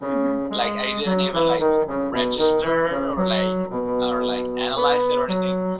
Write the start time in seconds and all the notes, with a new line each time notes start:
0.00 C#3
0.50 G#3
1.05 F#3
1.33 E3
1.59 D#3
1.87 C#3
2.12 B2
2.37 D#3
2.63 E3
2.89 C#3
3.16 F#3
3.69 B2
4.74 B3
5.27 F#3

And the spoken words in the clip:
Mm-hmm. Like I didn't even like register or like or like analyze it or anything.